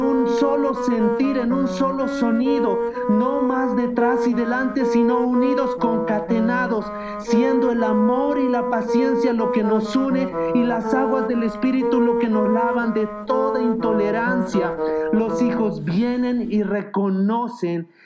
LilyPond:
\new Staff \with { instrumentName = "bassoon" } { \time 4/4 \tempo 4 = 122 ais4. b8 ais8 gis8 fis4 | cis'4 ais4 b2 | ais8. gis4 ais4 b4 e16~ | e8. fis4 gis4 ais4 b16~ |
b2 ais4 b8 a8 | gis8 fis8 e4 a4 gis4 | ais4 b4 gis4 a4 | e4 fis8 e8 dis4 e4 | }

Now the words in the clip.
un solo sentir, en un solo sonido, no más detrás y delante, sino unidos concatenados, siendo el amor y la paciencia lo que nos une y las aguas del Espíritu lo que nos lavan de toda intolerancia. Los hijos vienen y reconocen